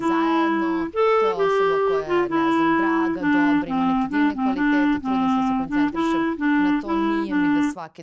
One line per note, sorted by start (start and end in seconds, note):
0.00 0.90 E4
0.93 1.36 A4
1.36 2.04 G4
2.06 2.28 F4
2.28 3.18 E4
3.18 3.64 D4
3.66 4.09 C4
4.09 4.32 D4
4.34 4.55 C4
4.55 5.00 D4
5.00 5.67 C4
5.67 5.90 D4
5.92 6.37 E4
6.37 6.82 D4
6.84 7.27 E4
7.27 7.72 D4